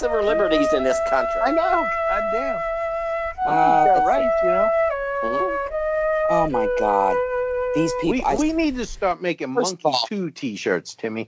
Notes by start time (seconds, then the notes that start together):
0.00 D#5
0.78 E5
3.35 F#5
4.12 E5
4.89 C#5
5.69 D#5
6.51 B4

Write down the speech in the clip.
civil liberties in this country? I know. God damn. Uh, got rights, you know. Mhm. Oh my God. These people. We, I, we need to start making First Monkey all- 2 t shirts, Timmy.